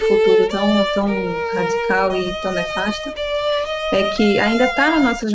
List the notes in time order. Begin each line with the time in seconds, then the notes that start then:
0.00 A4
0.49 D5
1.07 A#4
2.10 D#5
3.16 D5
3.65 D#5
4.17 F5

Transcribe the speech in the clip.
futuro tão, tão radical e tão nefasta, é que ainda está nas nossas